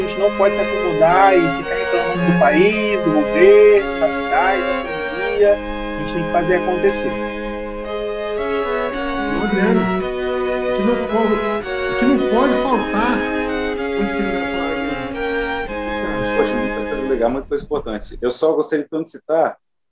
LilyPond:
<<
  \new Staff \with { instrumentName = "violin" } { \time 4/4 \tempo 4 = 111 dis''2 f''4 fis''4 | gis''4 dis''2 f''4~ | f''4 g''4 gis''2~ | gis''2~ gis''8 dis''4 e''8~ |
e''8 fis''4. e''8 dis''4.~ | dis''8 e''4 fis''4 dis''4 gis''8~ | gis''4 fis''8 f''2~ f''8 | g''4 gis''2. | }
  \new Staff \with { instrumentName = "violin" } { \time 4/4 c''2 cis''2~ | cis''4 c''2 cis''4~ | cis''2 c''2~ | c''2.~ c''8 cis''8~ |
cis''4. b'8 ais'8 b'4.~ | b'4. cis''4 b'4 gis'8~ | gis'1 | ais'4 c''2. | }
  \new Staff \with { instrumentName = "viola" } { \time 4/4 gis'2. ais'4 | gis'1~ | gis'4 ais'4 dis'2~ | dis'2~ dis'8 gis'4.~ |
gis'8 cis'4 fis'2~ fis'8~ | fis'8 gis'4 fis'2 dis'8~ | dis'4. cis'2~ cis'8~ | cis'4 dis'2. | }
  \new Staff \with { instrumentName = "cello" } { \time 4/4 gis2 cis'4 ais4 | f8 fis8 gis2 cis'4 | c'4 ais4 gis2~ | gis2.~ gis8 cis'8 |
b8 ais8 gis8 fis4 b4. | ais8 gis4 ais4 b4 c'8~ | c'4. cis'2 c'8 | ais4 gis2. | }
>>